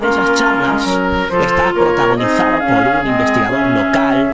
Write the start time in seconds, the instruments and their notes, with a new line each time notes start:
0.00 bassoon A#3, clarinet C#4, oboe F4, flute A#4
0.67 bassoon G#3
0.84 bassoon F#3, oboe A#4
1.29 bassoon F3, clarinet F4, oboe A4, flute C5
1.74 bassoon A#3, oboe A#4, flute C#5
2.16 bassoon C4, clarinet D#4, oboe G#4, flute D#5
2.60 clarinet C#4, bassoon C#4, flute F5
3.03 bassoon G#3, clarinet C4, flute D#5
3.48 bassoon C#3, clarinet C#4, flute E5
3.89 bassoon C#4